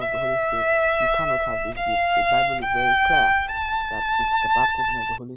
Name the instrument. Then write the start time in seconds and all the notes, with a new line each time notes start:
violin
0.00 E5
1.75 F5
2.61 G5
3.47 A5